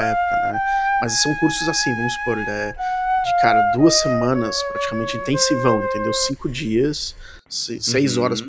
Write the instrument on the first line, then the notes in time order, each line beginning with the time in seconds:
flute
0.00 F5
0.52 G5
1.05 G#5
2.76 F#5
3.24 F5
3.77 D#5
4.33 C#5
5.32 C5